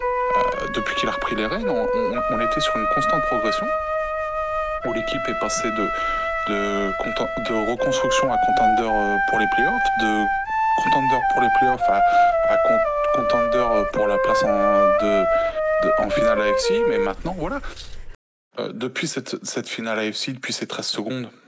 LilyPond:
\new Staff \with { instrumentName = "flute" } { \time 4/4 \tempo 4 = 112 b'4 cis''2 b'4 | dis''1~ | dis''4 e''2.~ | e''2~ e''8 c''4 fis''8~ |
fis''8 g''2. a''8~ | a''4 g''4 f''4 e''4 | d''2 c''4 d''4 | e''4 dis''4 d''8 c''8 ais'4 | }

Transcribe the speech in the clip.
euh, depuis qu'il a repris les rênes, on, on, on, était sur une constante progression où l'équipe est passée de de, de reconstruction à contender euh, pour les playoffs, de contender pour les playoffs à, à contender pour la place en, de, de en finale AFC. Mais maintenant, voilà. Euh, depuis cette, cette finale AFC, depuis ces 13 secondes